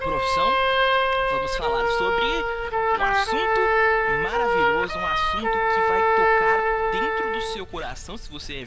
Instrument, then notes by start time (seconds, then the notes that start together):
oboe
0.00 C5
1.62 A#4
2.71 A4
2.98 G4
3.26 A4
4.31 A#4
4.88 D#5
5.42 A4